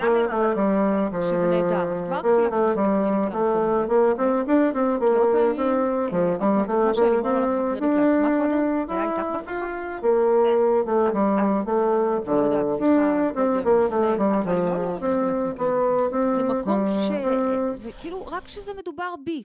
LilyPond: \new Staff \with { instrumentName = "bassoon" } { \time 4/4 \tempo 4 = 108 ais8 a8 g4 f2 | ais8 a8 g4 a4 ais8 c'8 | d'8 c'8 ais4 c'4 f8 g8 | a8 ais8 c'4 d'2 |
e'4 f'4 ais4. a8 | g4 a4 d4 d'4 | c'8 ais8 a8 g8 f4 c'4 | b4 c'4 g4 c'4 | }